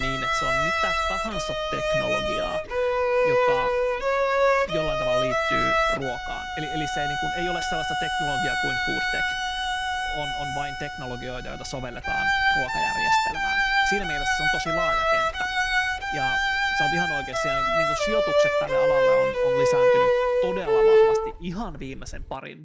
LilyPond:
\new Staff \with { instrumentName = "violin" } { \time 4/4 \tempo 4 = 90 e''2 dis''2 | b'2 cis''4 dis''4 | e''4 fis''2.~ | fis''1~ |
fis''2 g''4 a''4 | g''4 fis''4 e''4 fis''4 | g''2 e''4 d''4 | c''4 b'2 a'4 | }